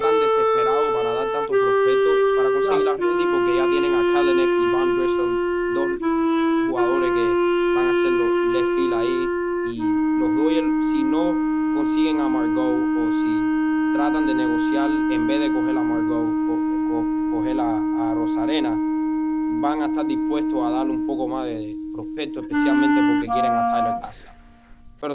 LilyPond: \new Staff \with { instrumentName = "clarinet" } { \time 4/4 \tempo 4 = 80 a'2 g'2 | f'1 | e'4 f'2.~ | f'4 dis'2.~ |
dis'1~ | dis'1~ | dis'1~ | dis'2 d'4 ais4 | }